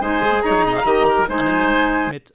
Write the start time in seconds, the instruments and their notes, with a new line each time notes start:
0.00 bassoon G#3, clarinet D#4, oboe C5, flute G#5
0.21 clarinet G#4
0.41 bassoon D#4, oboe C#5, flute A#5
0.66 oboe D#5
0.75 oboe F5
0.84 bassoon D#3, clarinet G4, oboe D#5
1.08 oboe A#4
1.28 bassoon G#3, clarinet D#4, oboe C5, flute G#5